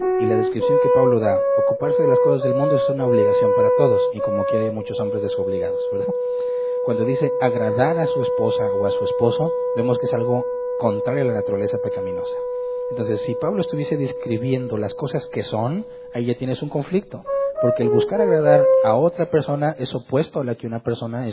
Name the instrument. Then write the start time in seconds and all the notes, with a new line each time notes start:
horn
0.00 F#4
0.59 B4
1.19 C#5
1.79 B4
2.38 C#5
2.98 B4
4.16 C#5
4.76 B4
17.24 C#5
17.55 D#5
17.80 G#4
18.14 A#4
18.43 C5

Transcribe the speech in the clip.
y la descripción que Pablo da ocuparse de las cosas del mundo es una obligación para todos y como quiere muchos hombres desobligados verdad cuando dice agradar a su esposa o a su esposo vemos que es algo contrario a la naturaleza pecaminosa entonces, si Pablo estuviese describiendo las cosas que son, ahí ya tienes un conflicto. Porque el buscar agradar a otra persona es opuesto a la que una persona en